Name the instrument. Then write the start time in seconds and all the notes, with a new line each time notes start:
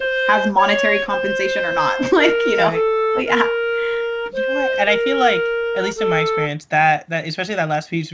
clarinet
0.00 C5
0.56 C#5
1.08 C5
2.16 A#4
2.71 A4
3.24 A#4
4.32 C5
4.86 A#4
5.95 A4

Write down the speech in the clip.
has monetary compensation or not. like, you know, right. but yeah. You know what? And I feel like, at least in my experience, that that especially that last piece